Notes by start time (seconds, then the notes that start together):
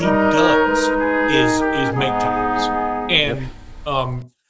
0.00 G3 D#4 A#4 D#5
0.34 D#3 C#5
0.65 G#3 B4
0.99 G#4
1.29 D#3 A#4
1.60 G4
1.76 C#4
1.91 G#2 B3 D#4 G#4